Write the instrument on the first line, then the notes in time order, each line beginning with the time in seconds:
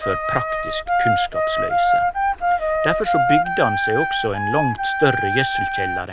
flute
0.00 D#5
0.85 F5
1.32 D#5
1.69 F5
2.14 G5
2.40 F5
2.59 D#5
3.04 F5
3.44 G5
4.33 G#5
4.77 G5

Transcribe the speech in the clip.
for praktisk kunnskapsløyse. Derfor så bygde han seg også en langt større gjødselkjeller